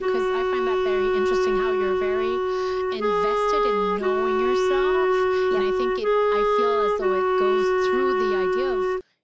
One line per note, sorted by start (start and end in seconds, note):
0.00 2.99 F#4
2.99 3.99 G#4
4.00 6.00 F#4
6.01 6.99 G#4
6.99 8.99 F#4